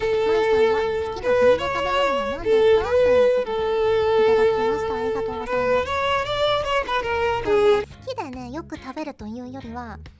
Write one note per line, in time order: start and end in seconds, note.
0.00 1.20 A4
1.23 1.58 B4
1.58 2.38 C#5
2.44 2.84 A4
2.84 3.44 B4
3.44 5.46 A4
5.46 5.85 B4
5.85 6.25 C#5
6.25 6.64 D5
6.64 6.84 C#5
6.87 7.02 B4
7.02 7.42 A#4
7.45 7.84 G#4